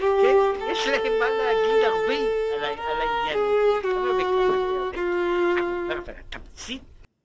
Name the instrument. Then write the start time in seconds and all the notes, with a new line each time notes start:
violin
0.00 G4
0.60 A4
2.76 A#4
3.32 G#4
3.83 F#4
4.95 F4